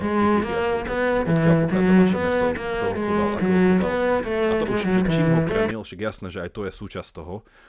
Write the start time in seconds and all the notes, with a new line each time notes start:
0.01 G#3
0.43 A#3
0.88 B3
1.26 E3
1.71 F#3
2.12 B3
2.56 A#3
2.95 G#3
3.40 F#3
3.81 B3
4.24 A3
4.67 G#3
4.84 F#3
5.07 E3
5.48 A3